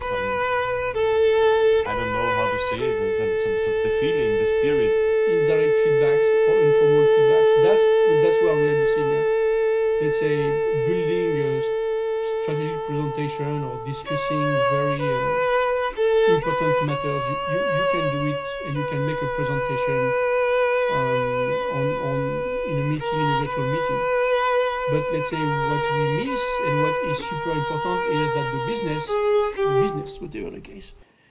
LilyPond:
\new Staff \with { instrumentName = "violin" } { \time 4/4 \tempo 4 = 64 b'4 a'4 b'4 a'4~ | a'1~ | a'1~ | a'2. cis''4 |
b'4 a'8 b'8 cis''2 | b'1~ | b'8 ais'8 b'2 ais'4 | b'4 ais'2 gis'8 g'8 | }